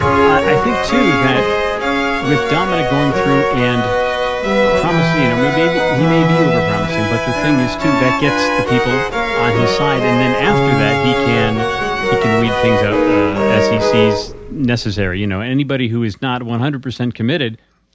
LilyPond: <<
  \new Staff \with { instrumentName = "violin" } { \time 4/4 \tempo 4 = 135 cis''4. dis''8 f''4 dis''4 | f''4 fis''8 f''8 dis''4 cis''4 | dis''2 e''4 g''4 | fis''4. e''2 gis''8~ |
gis''4. a''4 gis''4 fis''8~ | fis''8 f''4 dis''2 f''8~ | f''2 fis''4. e''8 | dis''4 b'4 cis''4 b'4 | }
  \new Staff \with { instrumentName = "viola" } { \time 4/4 gis'4 ais'8 c''8 cis''4 c''4 | cis''2~ cis''8 b'8 ais'4 | b'1~ | b'1~ |
b'4. cis''4 b'4 ais'8 | c''8 cis''2 c''4 cis''8~ | cis''2. ais'4 | b'4 dis'4 ais'4 gis'4 | }
  \new Staff \with { instrumentName = "trombone" } { \time 4/4 f'4 fis'4 gis'2~ | gis'4 fis'2.~ | fis'2 b4 e'4~ | e'4 dis'8 b2 e'8~ |
e'2~ e'8 f'4 fis'8 | gis'8 ais'2 gis'4.~ | gis'2 fis'2~ | fis'4 gis'4 dis'2 | }
  \new Staff \with { instrumentName = "double bass" } { \time 4/4 cis'4 fis4 cis'4 gis4 | cis'4 ais4 b4 fis4 | b2 g8 fis8 e4 | b4. e2 e'8~ |
e'8 d'4 cis'4 d'4 dis'8~ | dis'8 ais8 gis8 fis4 gis4 cis8~ | cis4 cis'8 b8 ais8 gis8 fis4 | b4 ais8 gis8 g4 gis4 | }
>>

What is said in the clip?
I, I think too that with Dominic going through and promising, you know, maybe, he may be over promising, but the thing is too that gets the people on his side, and then after that he can he can weed things out uh, as he sees necessary. You know, anybody who is not 100% committed,